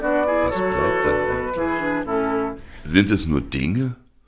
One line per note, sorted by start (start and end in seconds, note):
0.00 0.52 B3
0.00 0.25 D4
0.00 0.26 F#4
0.00 0.51 D5
0.26 0.51 E4
0.26 0.49 G#4
0.49 0.77 F#3
0.49 1.53 F#4
0.49 1.51 A4
0.49 1.01 C#5
0.77 1.02 E3
1.02 1.27 D3
1.02 2.03 B4
1.27 1.53 B2
1.54 2.04 E3
1.54 1.79 E4
1.54 2.05 G#4
1.79 2.04 D4
2.04 2.55 A2
2.04 2.55 C#4
2.04 2.56 E4
2.04 2.56 A4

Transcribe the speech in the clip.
was bleibt dann eigentlich? Sind es nur Dinge?